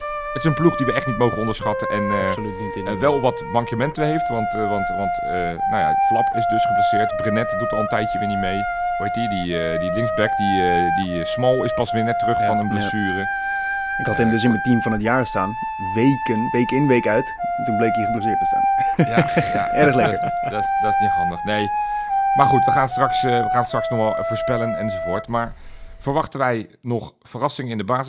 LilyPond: \new Staff \with { instrumentName = "flute" } { \time 4/4 \tempo 4 = 76 d''2 c''4 ais'4~ | ais'4 f''2 g''4 | f''4 dis''4 f''2 | dis''4 g''4 dis''4 f''4 |
g''2. a''4~ | a''2 f''4 g''4 | f''2 g''4 gis''4 | g''4 fis''4 e''2 | }